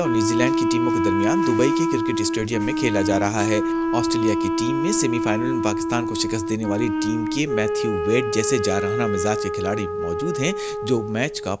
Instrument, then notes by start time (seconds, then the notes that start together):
clarinet
0.00 E4
2.48 D#4
3.33 E4
6.59 D#4
7.42 G#4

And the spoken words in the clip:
اور نیوزی لینڈ کی ٹیموں کے درمیان دبئی کے کرکٹ اسٹیڈیم میں کھیلا جا رہا ہے آسٹریلیا کی ٹیم میں سیمی فائنل میں پاکستان کو شکست دینے والی ٹیم کے میتھیو ویٹ جیسے جارحانہ مزاج کے کھلاڑی موجود ہیں جو میچ کا